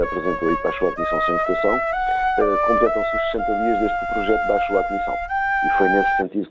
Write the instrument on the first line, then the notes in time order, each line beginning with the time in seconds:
flute
0.01 C#5
0.96 D#5
1.44 E5
1.92 F#5
2.40 D5
2.86 E5
3.37 F5
5.28 G5